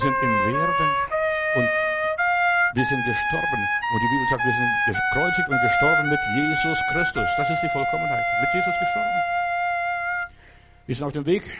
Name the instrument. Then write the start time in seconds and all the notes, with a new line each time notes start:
trumpet
0.00 C5
0.51 C#5
1.10 D#5
2.17 F5
2.76 G#5
3.81 A#5
4.37 G#5
4.93 F#5
5.50 F5
6.03 F#5
7.15 F5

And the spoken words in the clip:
sind im Werden und wir sind gestorben. Und die Bibel sagt, wir sind gekreuzigt und gestorben mit Jesus Christus. Das ist die Vollkommenheit. Mit Jesus gestorben. Wir sind auf dem Weg,